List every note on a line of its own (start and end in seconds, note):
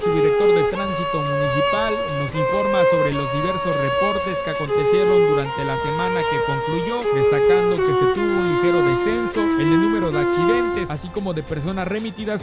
0.00 0.74 G#4
0.74 2.30 C#5
2.33 3.11 C5
3.12 4.67 C#5
4.67 5.44 G#4
5.44 7.00 A#4
7.02 7.77 G#4
7.77 8.16 F#4
8.16 9.33 F4
9.35 10.11 E4
10.11 10.88 F4